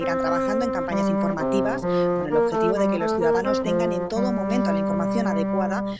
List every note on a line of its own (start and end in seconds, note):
0.00 0.89 C4
0.89 1.35 G3
1.37 1.81 C3
1.81 2.27 F3
2.30 2.50 A#3
2.50 2.73 A3
2.75 2.98 G3
2.98 3.19 A3
3.19 3.42 A#3
3.43 3.63 C4
3.63 4.09 F3
4.15 5.97 G3